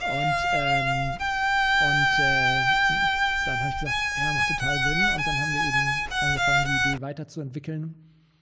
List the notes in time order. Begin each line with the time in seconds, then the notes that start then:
0.00 F5
1.19 G5
3.85 G#5
4.59 F#5
5.17 G#5
6.11 F#5
6.37 F5
6.65 F#5